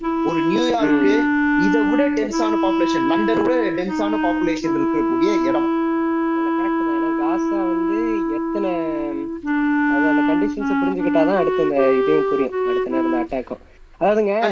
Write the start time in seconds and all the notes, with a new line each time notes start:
0.00 E4
0.78 D4
2.29 E4
3.85 D#4
4.59 E4
9.42 D4
10.56 C#4
10.95 D4
11.33 F#4
11.75 G4
12.48 F#4
12.87 E4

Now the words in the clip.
ஒரு நியூயார்க்கு. இதை விட டென்ஸான பாப்புலேஷன் லண்டன் விட டென்ஸான பாப்புலேஷன் இருக்கக்கூடிய இடம். அல்ல கரெக்ட் தான். ஏன்னா காசா வந்து எத்தனை அது அந்த கண்டிஷன்ஸை புரிஞ்சுக்கிட்டாதான் அடுத்து இந்த இதையும் புரியும். அடுத்த நேரம் இந்த அட்டாக்கும் அதாவதுங்க.